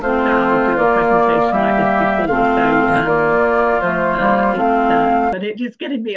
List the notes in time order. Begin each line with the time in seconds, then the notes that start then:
0.00 A3 C4 F4 C5
0.76 A#3 D5
1.51 G3 G4 E5
2.26 A3 C4 F4 F5
3.04 A#3 D5
3.80 F3 A3 C5
4.18 G3 A#3
4.55 A3 C4 F5